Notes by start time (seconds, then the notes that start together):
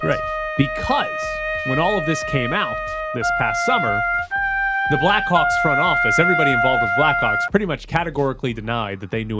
0.00 D#5
3.20 F5
4.30 G5
5.34 F5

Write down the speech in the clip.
Right. Because when all of this came out this past summer, the Blackhawks front office, everybody involved with Blackhawks, pretty much categorically denied that they knew